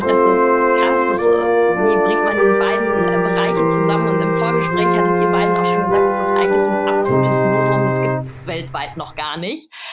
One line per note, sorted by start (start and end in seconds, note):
0.00 1.19 A3
0.00 1.18 C4
0.00 2.34 F4
0.00 1.18 C5
1.18 1.74 A#3
1.18 1.77 A#3
1.18 3.53 D5
1.74 2.35 A3
1.74 2.33 D4
2.34 2.94 G3
2.34 4.72 G4
2.34 4.69 A#4
2.96 3.53 F3
3.53 4.70 E3
3.53 5.89 C5
4.70 5.88 F3
4.70 6.48 F4
4.70 5.86 G#4
5.86 7.07 G3
5.86 8.21 G4
5.86 7.04 B4
6.48 7.07 D4
7.04 8.26 C3
7.04 8.25 D#4
7.04 8.22 C5